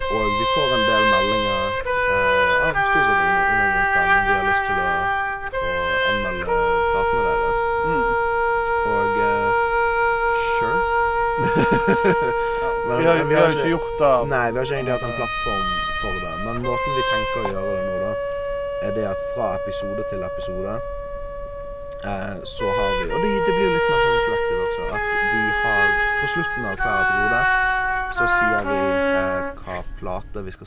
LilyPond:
\new Staff \with { instrumentName = "oboe" } { \time 4/4 \tempo 4 = 65 c''2 b'4 g'4~ | g'2 c''4 ais'4~ | ais'1~ | ais'1 |
dis''2 c''4 cis''4~ | cis''1~ | cis''8 b'8 ais'2 gis'4~ | gis'4 fis'4. f'8 cis'4 | }